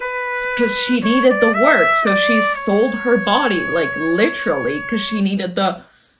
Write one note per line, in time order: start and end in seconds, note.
0.00 1.01 B4
1.01 1.27 C#5
1.29 1.54 D5
1.54 2.05 E5
2.05 2.54 D5
2.54 5.24 C#5